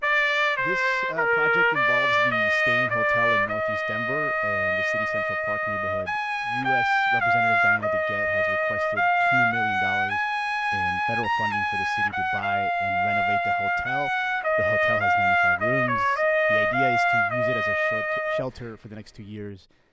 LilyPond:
\new Staff \with { instrumentName = "trumpet" } { \time 4/4 \tempo 4 = 104 d''4 c''4 ais'4 d''4 | dis''4 d''4 dis''2~ | dis''2~ dis''8 gis''4 g''8~ | g''8 f''4 dis''2 f''8~ |
f''8 fis''4 gis''2 ais''8 | gis''4 fis''8 f''2~ f''8 | fis''4 dis''4 f''4 dis''8 cis''8 | dis''4 f''4 dis''2 | }